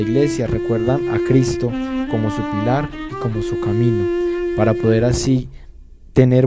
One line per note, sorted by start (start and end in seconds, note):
0.00 0.41 E4
0.46 1.68 F4
1.68 2.07 C4
2.07 2.89 D4
2.92 3.10 D#4
3.10 3.31 G4
3.33 5.39 F4